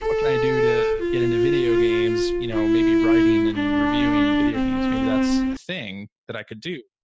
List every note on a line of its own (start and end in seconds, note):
0.01 1.00 A4
1.00 2.51 F4
2.53 3.54 E4
3.55 4.53 D4
4.53 5.53 C4